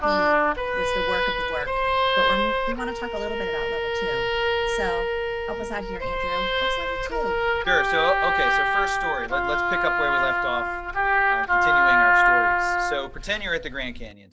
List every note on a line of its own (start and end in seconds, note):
0.00 0.55 D4
0.56 1.65 B4
1.66 2.75 C5
2.77 6.00 A#4
6.00 7.09 C5
7.11 7.65 A#4
7.65 9.28 G4
9.29 10.93 F4
10.94 11.47 G4
11.47 13.11 F4